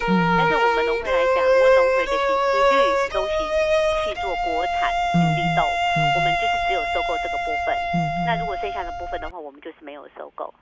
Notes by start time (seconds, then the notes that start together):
0.00 A#4
1.05 C5
2.06 C#5
3.11 D#5
4.15 F5